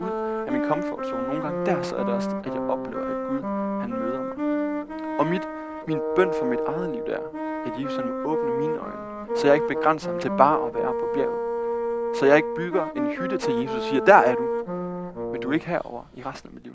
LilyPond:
\new Staff \with { instrumentName = "bassoon" } { \time 4/4 \tempo 4 = 123 a4 d'4 c'4 f4 | g4 c4 c'4 g4 | c'4 d'4 dis'2 | dis2. dis'4 |
c'4 ais4 gis4 ais4 | dis8 f8 g8 dis8 ais2~ | ais2 dis'8 d'8 c'8 ais8 | a4 ais4 f4 ais,4 | }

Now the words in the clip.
ud af min comfort zone. Nogle gange der, så er det også, at jeg oplever, at Gud, han møder mig. Og mit, min bøn for mit eget liv der, at Jesus han må åbne mine øjne, så jeg ikke begrænser ham til bare at være på bjerget. Så jeg ikke bygger en hytte til Jesus og siger, der er du, men du er ikke herover i resten af mit liv.